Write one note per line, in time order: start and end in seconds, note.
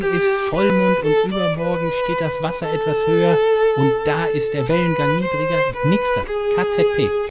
0.01 0.53 G4
0.55 1.02 B4
1.02 1.29 A4
1.31 1.57 D5
1.57 2.61 B4
2.61 4.68 A4
4.68 5.20 B4
5.20 5.72 C5
5.73 6.25 B4
6.27 7.29 G#4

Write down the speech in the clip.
ist Vollmond und übermorgen steht das Wasser etwas höher und da ist der Wellengang niedriger. Nix da. KZP